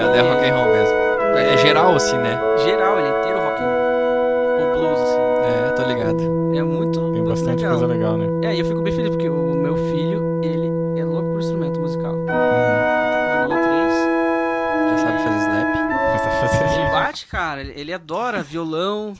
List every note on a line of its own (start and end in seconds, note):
0.00 0.61 B3
0.00 1.18 D#4
0.00 2.39 B4
0.00 1.18 F#5
0.61 1.20 A3
1.18 2.38 G#3
1.18 4.78 E4
1.18 1.78 E5
1.81 5.98 F#5
2.38 3.58 A3
2.38 3.59 C#5
3.58 5.98 B3
3.58 15.91 B4
4.81 6.00 D#4
5.98 12.31 E3
5.98 12.28 E4
5.98 12.27 G#5
12.27 13.48 B3
12.27 13.48 D#4
12.27 13.47 F#5
13.48 14.69 E4
13.48 17.07 E4
13.48 15.89 G#5
14.69 15.88 D#4
15.89 17.07 C#4
15.89 17.07 C#5
15.89 17.07 A5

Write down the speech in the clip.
ligado, é rock and roll mesmo. É, É, geral, assim, né? Geral, ele é inteiro rock and roll. Ou blues, assim. É, tô ligado. É muito, Tem muito bastante legal. coisa legal, né? É, e eu fico bem feliz, porque o meu filho, ele é louco por instrumento musical. Uhum. Ele tá com um aninho e três. Já Ele- sabe fazer slap. Mas tá fazendo Ele bate, cara, ele, ele adora violão.